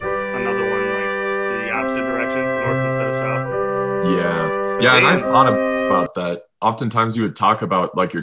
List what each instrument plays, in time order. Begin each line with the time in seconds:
0.00 tuba G3, trombone G4, horn B4, trumpet D5
1.72 tuba C4, horn C5, trumpet E5
2.65 tuba C3
3.44 horn B4
3.50 tuba G3, trumpet D5
5.20 tuba C4, horn C5, trumpet D#5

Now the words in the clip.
another one like the opposite direction, north instead of south. yeah But yeah and i thought about that oftentimes you would talk about like your